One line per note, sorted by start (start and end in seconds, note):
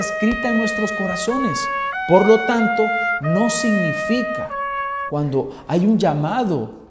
0.00 1.28 D#5
1.29 1.92 C#5
1.92 2.56 F#5
2.58 3.22 F5
3.22 4.49 D#5
4.49 5.13 C#5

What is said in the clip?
escrita en nuestros corazones. Por lo tanto, no significa cuando hay un llamado